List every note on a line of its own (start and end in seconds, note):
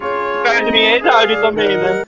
0.00 0.52 C#4
0.00 0.49 F4
0.00 0.76 G#4
0.00 0.50 C#5
0.50 1.03 C4
0.50 1.00 D#4
0.50 1.01 D#5
0.79 1.03 A#4
1.00 1.29 A#3
1.00 1.51 G#4
1.00 1.28 C5
1.00 1.54 F5
1.29 1.53 G#3
1.29 1.55 D5
1.53 1.79 D#3
1.53 2.04 A#4
1.53 1.66 C#5
1.53 2.04 F#5
1.66 2.04 D#5
1.79 2.04 G3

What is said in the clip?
o cara de minha idade também, né?